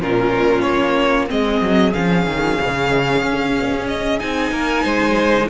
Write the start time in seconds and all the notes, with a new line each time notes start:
0.00 A#2 C#4 F4 A#4
0.61 A#3 C#5
1.27 G#3 C4 G#4 D#5
1.61 F#3
1.93 F3 C#4 F5
2.26 D#3
2.60 C#3
3.22 C#4
3.87 D#5
4.19 C4 D#4 G#5
4.51 A#3 A#4
4.83 G#3 C5